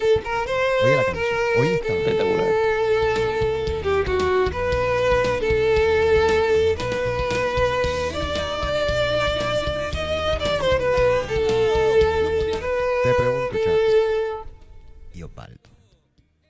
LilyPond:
\new Staff \with { instrumentName = "violin" } { \time 4/4 \tempo 4 = 133 a'8 ais'8 c''4. ais'4. | a'1~ | a'8 g'8 fis'4 b'2 | a'2. b'4~ |
b'2 d''2~ | d''2 dis''4 d''8 c''8 | b'4 a'2. | b'2 a'2 | }